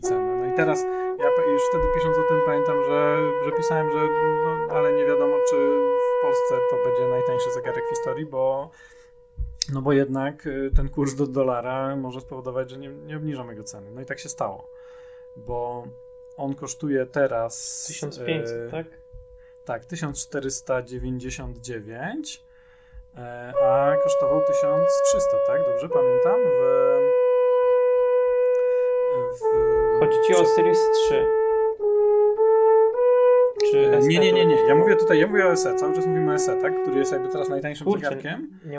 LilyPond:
\new Staff \with { instrumentName = "horn" } { \time 4/4 \tempo 4 = 51 fis'4 b'2 ais'4 | b'2~ b'8 ais'8 b'4~ | b'1~ | b'1~ |
b'1 | cis''2 b'2~ | b'4 a'2 gis'8 a'8 | b'8 gis'8 a'4 fis'2 | }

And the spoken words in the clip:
cenę. No i teraz ja już wtedy pisząc o tym pamiętam, że, że pisałem, że no, ale nie wiadomo, czy w Polsce to będzie najtańszy zegarek w historii, bo no bo jednak y, ten kurs do dolara może spowodować, że nie, nie obniżą jego ceny. No i tak się stało, bo on kosztuje teraz 1500, e, tak? Tak, 1499, e, a kosztował 1300, tak? Dobrze pamiętam? W w... Chodzi ci o Series 3. Czy e, nie, nie, nie, nie. Ja mówię tutaj, ja mówię o SE. Cały czas mówimy o SE, tak? Który jest jakby teraz najtańszym Kurczę, zegarkiem. Nie